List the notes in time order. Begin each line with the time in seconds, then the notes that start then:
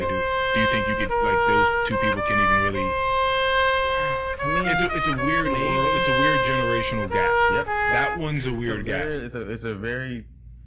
0.00 C5
1.09 A#4
1.90 C5
2.16 D5
2.73 C5
4.38 C#5
4.63 F5
4.88 D#5
5.16 C#5
5.43 C5
7.10 A#4
7.66 G#4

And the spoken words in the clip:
they do. Do you think you could like those two people can even really? I mean, It's a it's a weird Maybe. world. It's a weird generational gap. yep. That one's a It's a, weird gap. very, it's a it's a very